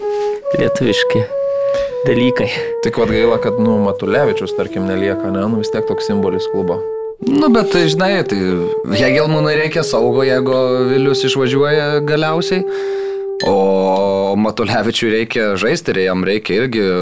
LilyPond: \new Staff \with { instrumentName = "horn" } { \time 4/4 \tempo 4 = 142 gis'4 cis''4 b'4 cis''4~ | cis''8 b'4. ais'4 b'4~ | b'4. a'4 gis'8 e'4~ | e'4 a'2.~ |
a'4 g'2 f'8 g'8 | a'4 d''4 c''8 ais'8 gis'4~ | gis'4 g'2 a'4~ | a'4 g'2. | }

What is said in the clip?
lietuviški dalykai. Tik vad gaila, kad, nu, Matulevičius, tarkim, nelieka, ne, nu vis tiek toks simbolis klubo. Nu, bet žinai, tai Hegelmūnui reikia saugo, jeigu Vilius išvažiuoja galiausiai. O Matulevičiui reikia žaisti ir jam reikia irgi,